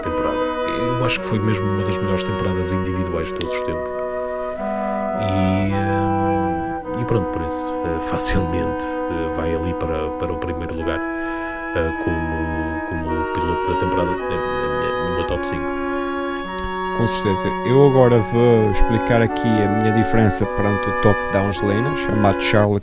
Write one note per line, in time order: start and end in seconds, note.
0.00 1.14 B3
0.00 0.57 D#4
0.00 1.16 B4
0.00 1.15 D#5
0.61 1.17 E4
1.14 3.41 F#3
1.14 4.55 F#4
1.14 3.40 A#4
1.14 3.41 C#5
3.40 4.55 B3
3.40 13.02 B4
3.40 4.55 D#5
4.55 5.12 G3
4.55 5.66 B3
4.55 5.68 E5
5.12 5.67 F#3
5.66 6.80 E3
5.66 6.79 E4
5.66 6.83 G5
6.81 10.78 B3
6.81 10.77 D#4
6.81 10.77 F#5
10.77 11.92 E4
10.77 13.04 E4
10.77 13.03 G#5
11.92 13.62 D#4
13.04 15.31 F#4
13.04 14.16 A#4
13.04 14.17 A#5
13.62 14.19 C#4
14.16 15.29 B3
14.16 15.29 D#5
14.16 16.45 G#5
15.29 16.42 C#4
15.29 16.44 F4
15.29 18.69 C#5
16.43 18.69 F#3
16.43 21.54 F#4
16.43 18.13 A#5
18.13 19.26 G#5
18.70 19.27 C#4
18.70 19.27 B4
19.26 19.84 D4
19.26 20.42 A4
19.26 20.39 F#5
19.86 20.39 C#4
20.39 21.52 B3
20.39 21.54 D5
20.39 22.65 G#5
21.54 22.65 C#4
21.54 22.65 F4
21.54 22.11 C#5
22.12 22.65 B4